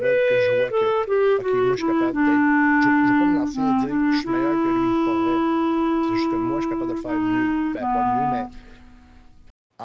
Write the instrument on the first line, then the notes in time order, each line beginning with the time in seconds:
clarinet
0.00 B4
0.70 A4
1.07 G4
1.40 F#4
1.77 E4
2.12 D4
3.52 C4
3.87 D4
4.24 E4
7.04 D#4
7.78 B3